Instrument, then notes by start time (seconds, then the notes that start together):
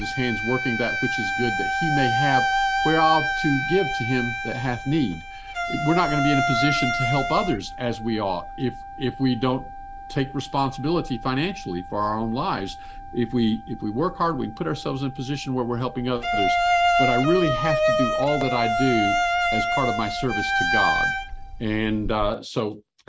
violin
0.00 G5
5.54 F5
7.57 G5
16.22 F5
17.23 D#5
18.26 F5
20.27 G5